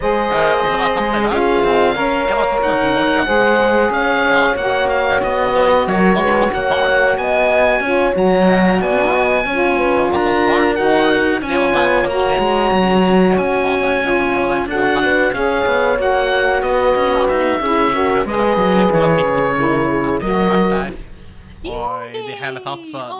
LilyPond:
<<
  \new Staff \with { instrumentName = "oboe" } { \time 4/4 \tempo 4 = 92 dis''2 f''2 | fis''2 f''4 fis''8 f''8 | dis''4 cis''4 fis''4 gis''4~ | gis''8 ais''4 gis''2 ais''8~ |
ais''8 fis''4 gis''4 ais''4.~ | ais''8 gis''2 fis''4 f''8~ | f''8 fis''4 dis''4 e''4. | dis''4 cis''2 dis''4 | }
  \new Staff \with { instrumentName = "horn" } { \time 4/4 c''2 gis'4 cis''4~ | cis''4 c''4 cis''2~ | cis''8 b'8 ais'8 b'8 cis''4 dis''4 | cis''4. d''8 dis''8 cis''8 b'8 ais'8~ |
ais'4. cis''2~ cis''8~ | cis''2~ cis''8 a'8 b'8 cis''8~ | cis''4. b'4. gis'8 ais'8 | b'2 ais'8 gis'8 ais'4 | }
  \new Staff \with { instrumentName = "saxophone" } { \time 4/4 gis'2 f'4 ais'4~ | ais'4 gis'2 fis'4~ | fis'1 | f'8 fis'2 f'4.~ |
f'8 fis'4 f'4 fis'4.~ | fis'4. f'4 fis'4 gis'8~ | gis'8 fis'2~ fis'8 e'8 fis'8 | gis'2 e'4 fis'4 | }
  \new Staff \with { instrumentName = "cello" } { \time 4/4 gis8 ais8 c'8 gis8 cis'8 c'8 cis'8 ais8 | dis'4 gis4 cis'4 ais4 | b4 fis8 gis8 ais4 b4 | cis'8 fis4 b4 cis'4 d'8~ |
d'8 dis'4 cis'8 b8 ais8 gis8 fis8~ | fis8 cis'2 d'4 cis'8 | b8 ais4 b8 cis'8 dis'8 cis'4 | gis8 fis8 e8 cis4. fis4 | }
>>